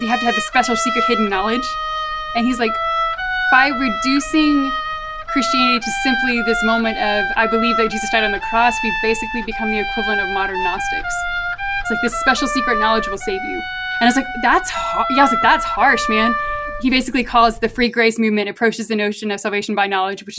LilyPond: \new Staff \with { instrumentName = "oboe" } { \time 4/4 \tempo 4 = 114 dis''4 e''4. dis''4.~ | dis''4 e''4 fis''4 e''4 | dis''2 e''4 g''4 | f''4 g''4 e''4 g''4 |
a''2 g''2 | a''8 g''8 f''4 g''8 f''8 e''8 d''8~ | d''4 fis''2. | e''2 d''2 | }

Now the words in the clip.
You have to have the special secret hidden knowledge, and he's like, by reducing Christianity to simply this moment of I believe that Jesus died on the cross, we've basically become the equivalent of modern Gnostics. It's like this special secret knowledge will save you. And I was like, that's har-. yeah, I was like, that's harsh, man. He basically calls the free grace movement approaches the notion of salvation by knowledge, which